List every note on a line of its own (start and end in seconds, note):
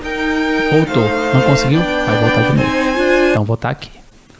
0.00 1.69 D#4
0.00 0.86 D#4
0.00 0.87 A#4
0.00 0.86 G5
0.86 1.71 A3
0.86 1.72 C5
0.86 1.70 F5
1.70 2.55 B3
1.70 2.54 D4
1.70 2.56 D5
1.70 2.56 G5
2.55 2.97 C4
2.55 2.95 D#4
2.55 3.37 C5
2.55 3.37 G#5
2.95 3.37 D4
2.95 3.37 F4